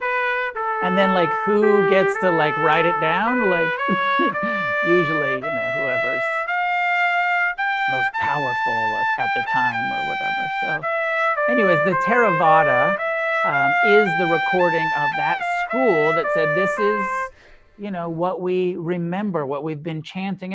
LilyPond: \new Staff \with { instrumentName = "trumpet" } { \time 4/4 \tempo 4 = 111 b'4 a'2 g'4 | a'2 b'4 cis''4 | d''2 e''2 | f''2 g''4 a''4~ |
a''4 g''8 a''8 g''2 | e''4 d''4 c''4 d''4 | e''4 f''4 g''4 a''4 | g''8 f''8 e''4 d''4 c''4 | }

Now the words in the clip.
And then like who gets to like write it down? Like usually you know whoever's most powerful at, at, the time or whatever. So anyways the theravada um, is the recording of that school that said, This is, you know, what we remember, what we've been chanting.